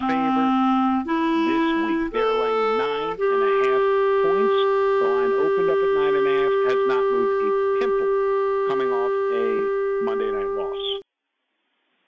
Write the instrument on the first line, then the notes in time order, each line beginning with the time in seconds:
clarinet
0.00 C4
1.05 E4
2.11 A4
3.17 G4